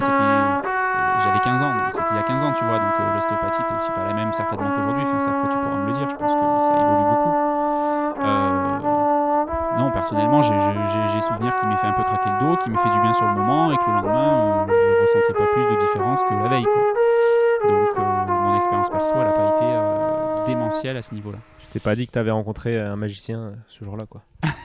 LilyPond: \new Staff \with { instrumentName = "trombone" } { \time 4/4 \tempo 4 = 92 cis'4 fis'2 e'4~ | e'2. cis'4~ | cis'4. d'2~ d'8~ | d'8 cis'4 d'4 e'4 d'8~ |
d'8 e'4 fis'2 f'8~ | f'8 fis'8 f'8 dis'4 ais'4 gis'8~ | gis'8 fis'4 gis'8 ais'4 gis'8 fis'8 | f'4 dis'2. | }